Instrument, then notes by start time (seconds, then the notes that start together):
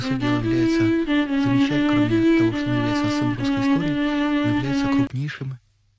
viola
0.01 C4
0.20 D4
0.43 E4
1.06 D4
1.26 C#4
1.68 D4
2.09 E4
2.51 D4
3.39 C#4
3.80 D4
4.64 C#4